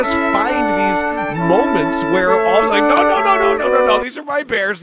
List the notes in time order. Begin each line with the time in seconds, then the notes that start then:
0.00 C#4 E4 A4 E5
0.45 D4 F#5
1.16 G5
1.35 C#4 E4 A5
2.25 A3 A4 C#5 E5
2.70 D4 D5 F#5
3.14 A3 C#5 E5
3.35 G4
3.57 B3 F#4 B4 D5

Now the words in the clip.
us find these moments where all of a sudden, no, no, no, no, no, no, no, these are my Bears.